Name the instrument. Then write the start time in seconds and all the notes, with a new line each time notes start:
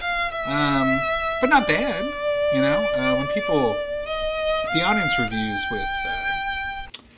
violin
0.00 F5
0.31 E5
1.58 D5
4.06 D#5
4.67 F5
5.30 G5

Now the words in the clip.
Um, but not bad, you know? Uh, when people, the audience reviews with uh,